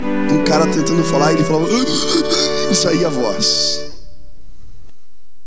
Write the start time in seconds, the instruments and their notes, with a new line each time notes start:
0.00 cello G3, viola B3, violin D4 B4
0.39 cello F#3, viola A3
0.76 cello E3, viola G3, violin E4 C#5
1.53 cello D3, viola A3, violin F#4 D5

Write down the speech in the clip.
de um cara tentando falar, e ele falava, e não saía a voz.